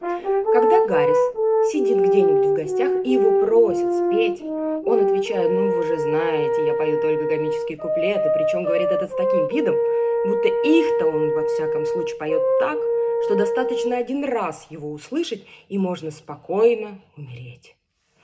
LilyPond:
\new Staff \with { instrumentName = "horn" } { \time 4/4 \tempo 4 = 137 f'8 g'8 a'4 b'4 a'4 | g'2 fis'4 g'4 | f'2 dis'4 g'4 | ais'1~ |
ais'4.~ ais'16 dis''2 d''16~ | d''8. c''4 ais'2~ ais'16~ | ais'1 | c''4 ais'2. | }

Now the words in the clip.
Когда Гаррис сидит где-нибудь в гостях и его просят спеть, он отвечает, ну вы же знаете, я пою только комические куплеты, причем говорит это с таким видом, будто их-то он во всяком случае поет так, что достаточно один раз его услышать, и можно спокойно умереть.